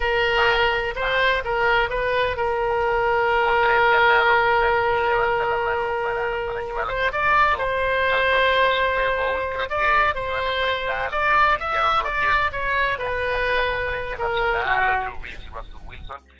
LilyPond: \new Staff \with { instrumentName = "oboe" } { \time 4/4 \tempo 4 = 127 ais'2 c''4 ais'4 | b'4 ais'2.~ | ais'1~ | ais'2~ ais'8 c''8 d''4 |
c''1~ | c''8 d''4 c''2 d''8~ | d''8 e''4 d''4 cis''4 b'8~ | b'2 ais'4 fis'4 | }